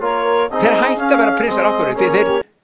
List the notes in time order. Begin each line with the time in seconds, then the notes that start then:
0.00 A#3 F4 A#4 C#5
0.49 C4 D#4 G#4 D#5
0.96 C#4 F5
1.45 G#3 C4 D#5
1.93 A#3 C#4 C#5
2.21 G4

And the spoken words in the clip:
þeir hætti að vera prinsar okkur því þeir